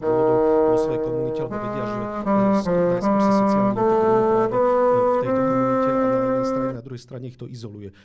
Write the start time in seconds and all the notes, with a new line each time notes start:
0.01 D#3
1.49 G#3
2.24 G3
2.64 F3
3.00 G3
3.74 A3
4.50 B3
5.24 C4